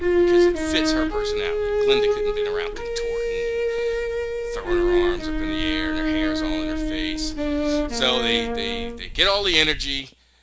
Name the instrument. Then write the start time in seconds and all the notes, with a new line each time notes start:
viola
0.00 F4
0.54 D#4
1.10 G#4
2.76 A#4
4.65 F4
5.18 D#4
7.36 D4
7.89 A#3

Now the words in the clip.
because it fits her personality. Glinda couldn't have been around contorting and throwing her arms up in the air and her hair's all in her face. So they they they get all the energy.